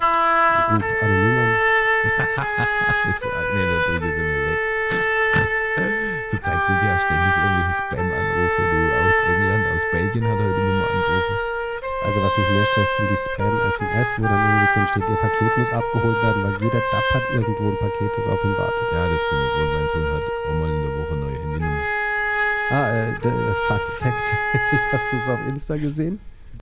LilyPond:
\new Staff \with { instrumentName = "oboe" } { \time 4/4 \tempo 4 = 75 e'4 a'2 gis'4 | b'4 a'2. | g'2 a'2~ | a'8. ais'2 c''4~ c''16~ |
c''8. ais'8 gis'8 g'4 a'4 ais'16~ | ais'8. c''4 ais'2~ ais'16~ | ais'2. gis'4~ | gis'4 ais'4 gis'2 | }